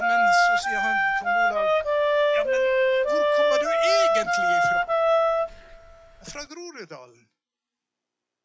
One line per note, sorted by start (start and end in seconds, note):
0.00 0.61 F5
0.62 1.23 G5
1.23 1.52 F5
1.52 1.82 D#5
1.84 2.45 D5
2.45 3.04 C5
3.04 3.64 D5
3.64 4.24 E5
4.25 4.85 F5
4.87 5.47 E5